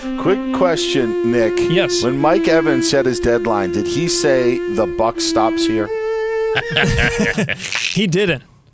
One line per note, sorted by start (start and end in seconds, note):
0.00 0.72 C4
0.72 2.18 F4
2.18 2.91 E4
2.95 5.14 F4
5.15 5.86 E4
5.86 6.59 A4
6.60 7.33 A#4